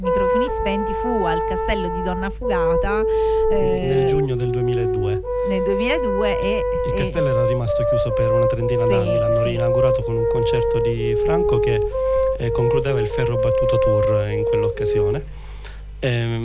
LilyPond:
\new Staff \with { instrumentName = "horn" } { \time 4/4 \tempo 4 = 126 b'4 a'2.~ | a'4 b'4 a'2 | g'4 fis'2 b'4~ | b'2. c''4 |
d''4 c''4 b'4 d''4 | c''4 ais'2 gis'4~ | gis'4 c''4 ais'4 gis'8 ais'8 | c''2 ais'4 gis'4 | }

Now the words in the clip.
microfoni spenti, fu al castello di Donna Fugata. eh, Nel giugno del 2002. nel 2002 e, Il e- castello era rimasto chiuso per una trentina Sì, d'anni, l'hanno sì. riinaugurato con un concerto di Franco che eh, concludeva il Ferro Battuto Tour in quell'occasione. Eh,